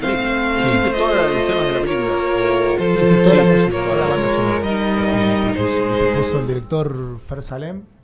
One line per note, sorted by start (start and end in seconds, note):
0.00 1.84 A3
0.00 0.93 C4
0.00 1.86 C5
0.00 0.92 F5
0.92 4.65 F4
0.92 1.84 D#5
1.84 2.76 A#3
1.84 2.78 A#4
1.84 2.77 C#5
2.77 3.70 F3
2.77 3.70 A4
2.77 3.70 C5
3.70 4.15 A#3
3.70 5.56 A#4
3.70 4.62 C#5
4.15 4.61 G#3
4.61 5.53 G3
4.61 6.50 D#4
4.61 5.54 D#5
5.54 6.48 G#3
5.54 6.48 G#4
5.54 6.47 C5